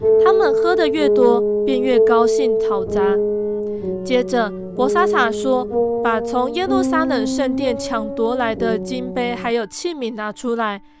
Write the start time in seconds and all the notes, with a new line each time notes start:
0.00 A3
0.95 G#3
1.90 A3
2.87 G#3
3.81 F#3
4.75 G#3
5.70 A#3
6.67 C4
7.58 C#4
8.58 F#3